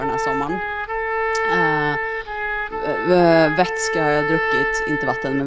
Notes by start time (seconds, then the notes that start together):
0.00 A4
0.47 G#4
0.87 A4
2.26 G#4
2.70 A4
3.17 G#4
3.61 A4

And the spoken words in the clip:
den här sommaren. Uh, Eh, vätska har jag druckit, inte vatten men